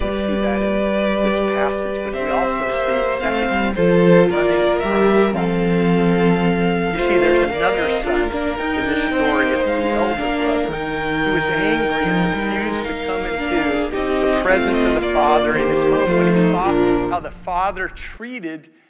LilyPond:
<<
  \new Staff \with { instrumentName = "violin" } { \time 4/4 \tempo 4 = 112 d''1 | e''2 f''4 c''4 | d''4 e''4 f''2~ | f''1 |
g''2 f''2 | g''1 | f''2 dis''4 f''8 dis''8 | d''4 c''2 ais'4 | }
  \new Staff \with { instrumentName = "violin" } { \time 4/4 b'1 | c''2. a'4 | ais'2 a'2~ | a'4 c''4 d''8 dis''8 ais'4~ |
ais'4 c''2 ais'4~ | ais'1~ | ais'4. gis'8 g'4 f'4~ | f'4 g'4 f'8 dis'8 d'4 | }
  \new Staff \with { instrumentName = "viola" } { \time 4/4 g'1~ | g'2 c'4 f'4~ | f'4 g'4 c'2~ | c'4 f'4 ais'4 f'8 d'8 |
dis'2. d'4 | dis'1~ | dis'4 d'4 dis'4 c'4 | ais2 a4 f4 | }
  \new Staff \with { instrumentName = "cello" } { \time 4/4 g1 | c'4 ais4 a8 g8 f4 | ais4 g4 f2~ | f4 a4 ais8 c'8 d'8 ais8 |
dis'8 d'8 c'8 ais8 gis4 ais4 | dis2~ dis8 f8 g8 gis8 | ais2 c'4 a4 | ais4 dis4 f4 ais,4 | }
>>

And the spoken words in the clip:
We see that in this passage, but we also see, secondly, running from the Father. You see, there's another son in this story. It's the elder brother who was angry and refused to come into the presence of the father in his home when he saw how the father treated